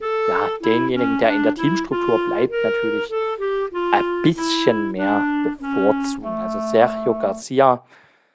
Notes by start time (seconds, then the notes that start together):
0.00 A4
0.60 E4
0.92 C#4
1.25 D4
1.55 E4
1.88 F4
2.48 A#4
3.09 A4
3.38 G4
3.71 F4
4.34 E4
4.94 D4
5.59 C#4
6.20 A3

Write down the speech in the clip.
ja, denjenigen, der in der Teamstruktur bleibt, natürlich ein bisschen mehr bevorzugen. Also Sergio Garcia,